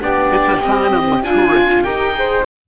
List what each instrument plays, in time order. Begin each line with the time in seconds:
0.00 double bass B3, viola D4, flute G4, oboe D5
0.61 double bass C4, viola C4, oboe D#5
1.22 double bass D4, viola F4, flute F4, oboe G#5
1.83 double bass D#4, viola G4, flute A#4, oboe G5
2.13 viola G#4, flute C5